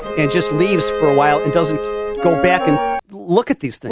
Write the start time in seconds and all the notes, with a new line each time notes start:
0.00 G#3 G#4 C5 D#5
2.15 C#4 C#5 F5
2.58 C4 A#4 G5
2.75 A#3